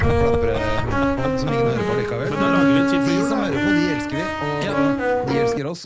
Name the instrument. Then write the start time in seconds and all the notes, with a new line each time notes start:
double bass
0.01 A#3
0.56 D#4
0.90 C#4
1.17 C4
1.47 A#3
1.76 G#3
2.33 C#4
3.55 D4
4.11 D#4
4.71 C#4
4.98 B3
5.30 A#3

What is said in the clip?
plaprepod som ingen hører på likevel. Men da lager vi en til før de som hører på, de elsker vi, og Ja. de elsker oss.